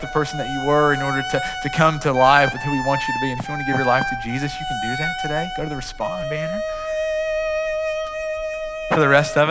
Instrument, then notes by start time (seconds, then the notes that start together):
violin
0.00 F#5
2.13 G5
2.54 A5
3.43 G5
4.28 F#5
6.00 D#5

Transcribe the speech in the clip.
the person that you were in order to, to come to life with who he wants you to be. And if you want to give your life to Jesus, you can do that today. Go to the respond banner. For the rest of